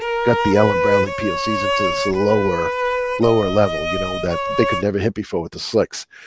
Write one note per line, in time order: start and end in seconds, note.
0.00 0.54 A#4
0.54 1.05 B4
1.05 2.12 C#5
2.14 3.21 B4
3.21 4.29 D#5
4.30 4.83 C#5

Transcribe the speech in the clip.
got the Allen-Bradley PLCs into this lower lower level, you know, that they could never hit before with the slicks.